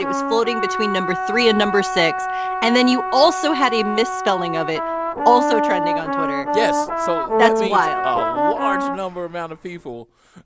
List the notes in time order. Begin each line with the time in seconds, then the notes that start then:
0.00 C#4
0.43 F#4
4.74 E4
5.18 D4
6.03 C#4
6.45 D4
6.89 E4
7.28 A3
7.73 F#4
8.17 E4
8.35 D4
8.57 C#4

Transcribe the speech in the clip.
It was floating between number three and number six. And then you also had a misspelling of it also trending on Twitter. Yes, so that That's means wild. a large number amount of people